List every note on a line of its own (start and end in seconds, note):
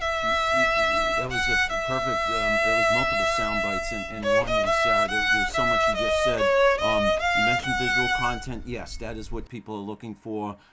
0.00 1.27 E5
1.30 1.69 F#5
1.69 4.22 E5
4.23 4.44 C#5
4.47 4.66 D#5
4.66 5.08 E5
5.08 5.50 F#5
5.53 5.94 E5
5.94 6.36 D#5
6.37 6.78 C#5
6.78 7.19 D#5
7.19 7.62 F5
7.62 8.47 F#5